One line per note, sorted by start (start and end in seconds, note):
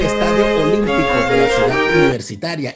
0.00 0.82 G#3
0.00 1.29 G#4
0.00 0.84 C5
0.00 0.83 D#5
0.86 1.07 C#4
0.86 1.28 C#5
0.86 1.70 F5
1.08 1.28 C4
1.28 1.49 C#4
1.28 1.48 G#4
1.28 1.59 A#4
1.48 1.69 A#3
1.48 1.69 C5
1.59 1.70 G#4
1.69 1.90 D#4
1.69 1.90 G4
1.69 2.12 A#4
1.69 2.12 G5
1.90 2.12 C#4
1.90 2.11 F4